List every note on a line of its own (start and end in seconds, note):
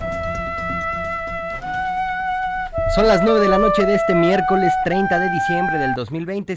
0.00 1.60 E5
1.60 2.68 F#5
2.72 3.26 E5
3.26 3.79 D5
3.79 4.31 E5
4.31 4.85 F#5
4.89 5.96 G5